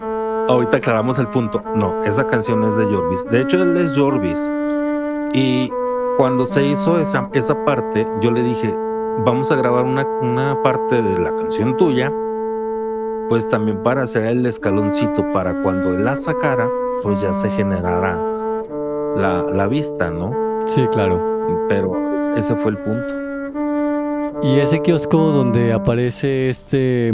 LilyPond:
\new Staff \with { instrumentName = "bassoon" } { \time 4/4 \tempo 4 = 74 a4 gis4 a4 b4 | cis'4 d'2 b4 | g4 a2.~ | a1~ |
a2 d'4 cis'4 | b4 g4 a4 d4~ | d4 a2 d'4 | cis'4 d'4 d4 g4 | }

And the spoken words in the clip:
ahorita aclaramos el punto. No, esa canción es de Jorvis. De hecho, él es Jorvis. Y cuando se hizo esa, esa parte, yo le dije, vamos a grabar una, una parte de la canción tuya, pues también para hacer el escaloncito para cuando él la sacara, pues ya se generara la, la vista, ¿no? Sí, claro. Pero ese fue el punto. ¿Y ese kiosco donde aparece este